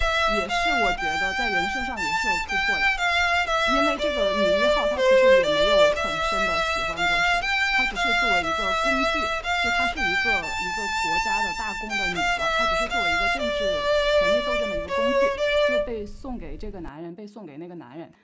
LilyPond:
\new Staff \with { instrumentName = "violin" } { \time 4/4 \tempo 4 = 121 e''4 f''4 g''2 | a''4 g''4 f''4 e''4 | d''2 c''4 d''4 | e''2 f''4 g''4 |
f''4 e''2 f''4 | g''4 a''2. | g''8 f''8 e''4 f''4 d''4~ | d''2 cis''4 d''4 | }